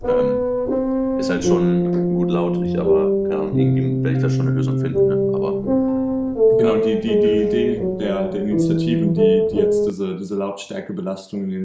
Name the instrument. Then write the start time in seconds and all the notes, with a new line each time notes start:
tuba
0.03 B3
0.69 C4
1.43 F3
2.83 G3
3.51 C3
4.93 G3
5.66 C4
6.35 A3
7.07 G#3
7.80 F#3
8.51 E3
9.16 A3
9.55 G#3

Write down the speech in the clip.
Ähm, ist halt schon gut lautig, aber keine Ahnung, irgendwie werde ich da schon eine Lösung finden. Ne? Aber Genau, Ja. die, die, die Idee der, der Initiativen, die, die jetzt diese, diese Lautstärkebelastung in den